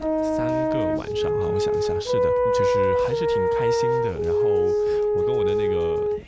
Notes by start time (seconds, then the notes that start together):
0.00 D#4
1.03 G#4
2.05 B4
3.08 A#4
4.14 G#4